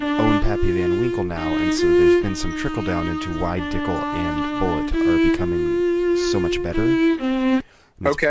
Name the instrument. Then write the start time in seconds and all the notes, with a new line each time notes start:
viola
0.00 D4
0.43 F4
1.37 D#4
1.78 F4
2.22 D#4
3.56 D4
4.93 E4
5.36 F4
6.73 E4
7.19 C4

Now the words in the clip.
own Pappy Van Winkle now, and so there's been some trickle down into why Dickel and Bulleit are becoming so much better. Okay.